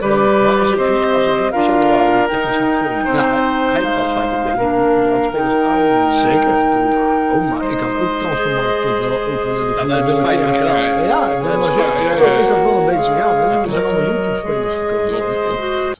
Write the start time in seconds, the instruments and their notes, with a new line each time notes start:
0.00 bassoon G3, clarinet G4, oboe B4, flute D5
0.77 bassoon C4, oboe C5, flute D#5
1.51 bassoon D4, clarinet F4, oboe A#4, flute F5
2.28 clarinet D#4, bassoon D#4, flute G5
3.05 bassoon C4, oboe C5
3.82 bassoon G#3, flute F5
4.57 bassoon A#3, clarinet D4, oboe A#4
5.32 bassoon D#3, clarinet D#4, flute G5
7.56 bassoon G#3, oboe C5, flute D#5
8.35 clarinet G#4
9.87 bassoon C#4, oboe C#5, flute F5
11.40 bassoon B3, flute G#5
12.15 bassoon A#3, clarinet F#4, flute F#5
12.91 bassoon G#3, clarinet G#4, flute F5
13.65 bassoon F#3, clarinet A#4, flute D#5
14.43 bassoon G#3, clarinet G#4
15.19 oboe C5
15.57 clarinet F#4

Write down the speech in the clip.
dan Maar als er, vier, als er vier personen waren die technisch hard vormden, Ja. hij, hij was feitelijk de enige die überhaupt spelers aandroeg. Zeker. oh, maar ik kan ook transfermarkt.nl openen. De Nou, dat hebben ze feitelijk gedaan. Ja, Ja, ja, Dat maar zo, is dat wel een beetje gegaan. Hè? er klopt. zijn allemaal YouTube-spelers gekomen Klopt, toen. En- klopt, klopt.